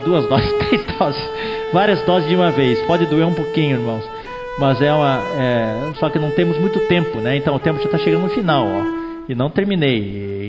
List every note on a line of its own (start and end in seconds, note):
0.00 0.85 G#4
0.85 4.23 A4
4.25 5.94 B4
5.94 7.59 A4
7.59 8.44 G#4
8.44 9.29 E4